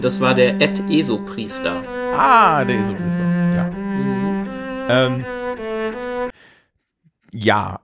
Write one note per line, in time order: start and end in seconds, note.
0.00 1.48 G3
1.49 1.84 C4
1.84 2.21 B3
2.22 2.56 A3
2.56 2.93 G3
2.98 3.72 F3
3.72 4.45 G3
4.45 5.20 C4
5.20 5.57 B3
5.57 5.93 A3
5.93 6.30 B3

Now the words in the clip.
das war der Ed Eso-Priester. Ah, der Esopriester. Ja. Mhm. Ähm, ja,